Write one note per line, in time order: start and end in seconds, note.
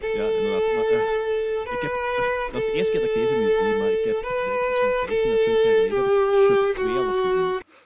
0.01 1.66 A4
1.66 2.50 B4
2.54 4.23 A4
4.23 5.07 B4
5.09 5.90 A4
5.90 6.75 G4
6.76 7.61 F#4